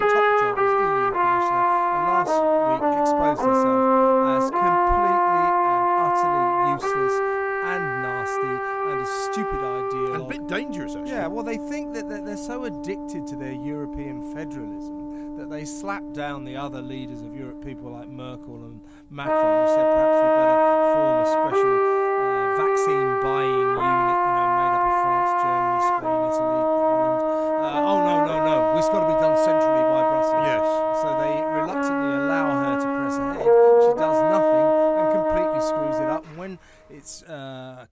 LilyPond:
\new Staff \with { instrumentName = "trombone" } { \time 4/4 \tempo 4 = 53 gis'8 g'8 f'4 dis'8 d'8 c'4 | f'2 g'2~ | g'4 d'2.~ | d'1~ |
d'4 dis'2 g'4~ | g'4 f'2 dis'4~ | dis'8 d'8 dis'2. | cis'4. ais8 dis'2 | }